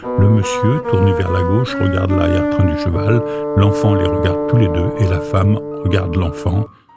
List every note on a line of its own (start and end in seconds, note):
0.02 0.41 B2
0.41 0.82 B3
0.83 1.24 A#3
1.24 1.65 B3
1.66 2.07 C#4
2.07 2.91 D4
2.91 6.66 D3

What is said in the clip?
Le monsieur, tourné vers la gauche, regarde l'arrière-train du cheval. L'enfant les regarde tous les deux et la femme regarde l'enfant,